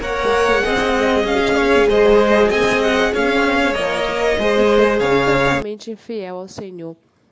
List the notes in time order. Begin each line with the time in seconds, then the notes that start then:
0.00 A#3 A#4 C#5 F#5
0.62 C4 G#4 D#5
1.24 C#4 F5
1.55 C#5
1.88 G#3 C5 D#5
2.48 C4 D#5 G#5
2.82 F#5
3.13 C#4 C#5 F5
3.73 A#3 A#4 D#5
4.38 G#3 G#4 C5
4.99 C#3 C#5 F5